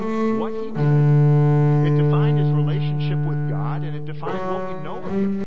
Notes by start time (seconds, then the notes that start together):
0.00 A3
0.76 D3
4.30 F#3
5.08 G3